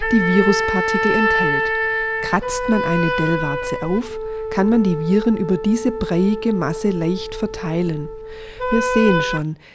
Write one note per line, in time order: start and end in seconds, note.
0.00 2.39 A4
2.41 4.01 B4
4.01 8.59 A4
8.59 9.39 B4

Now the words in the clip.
die Viruspartikel enthält. Kratzt man eine Dellwarze auf, kann man die Viren über diese breiige Masse leicht verteilen. Wir sehen schon,